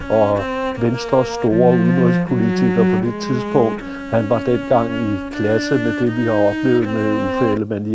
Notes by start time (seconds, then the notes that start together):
0.00 C#4
0.37 C4
0.75 A#3
1.51 F3
2.27 F#3
3.03 G#3
3.80 C#4
5.32 D4
6.07 D#4
6.85 C4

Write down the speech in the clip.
og Venstres store udenrigspolitiker på det tidspunkt. Han var dengang i klasse med det, vi har oplevet med Uffe Ellemann